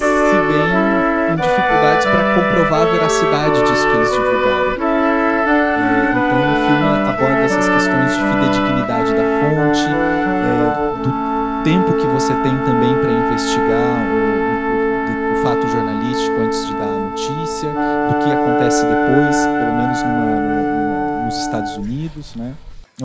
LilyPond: <<
  \new Staff \with { instrumentName = "flute" } { \time 4/4 \tempo 4 = 88 d''4 e''4 fis''4 e''4~ | e''4 d''2 e''4 | fis''2 e''4 d''8 e''8~ | e''2 fis''2 |
e''1~ | e''1~ | e''2 fis''2~ | fis''1 | }
  \new Staff \with { instrumentName = "oboe" } { \time 4/4 a'2 d''2 | cis''4 a'4 b'4 a'4~ | a'4 b'4. a'4. | b'4 a'2.~ |
a'1~ | a'1~ | a'1~ | a'1 | }
  \new Staff \with { instrumentName = "clarinet" } { \time 4/4 fis'4 e'4 b'2 | a'8 g'8 fis'2 e'4 | d'2~ d'8 cis'8 d'4~ | d'4 cis'4 d'2 |
cis'1~ | cis'1~ | cis'2 d'2~ | d'1 | }
  \new Staff \with { instrumentName = "bassoon" } { \time 4/4 d'4 cis'4 b8 a8 g4 | a4 d4 b4 cis'4 | d'8 cis'8 b8 a8 g8 a8 fis4 | g4 a4 d8 e8 fis8 d8 |
a1~ | a1~ | a2 d2~ | d1 | }
>>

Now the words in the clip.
se veem em dificuldades para comprovar a veracidade disso que eles divulgaram. É, então o filme aborda essas questões de fidedignidade da fonte, é, do tempo que você tem também para investigar o, o, o, o, fato jornalístico antes de dar a notícia, do que acontece depois, pelo menos numa, numa, numa, nos Estados Unidos, né? É